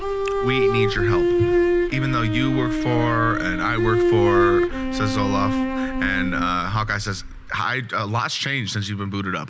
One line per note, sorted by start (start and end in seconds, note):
0.00 0.94 G4
0.96 1.90 F4
1.91 3.76 D#4
3.76 4.70 F4
4.70 6.58 C4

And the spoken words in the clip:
We need your help. Even though you work for and I work for, says Zoloff. And uh, Hawkeye says, a lot's changed since you've been booted up.